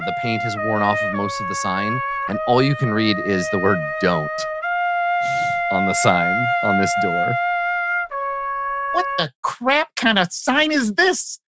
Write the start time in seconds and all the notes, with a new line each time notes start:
0.00 F5
0.56 D#5
1.13 C#5
2.31 D#5
4.62 F5
8.10 C#5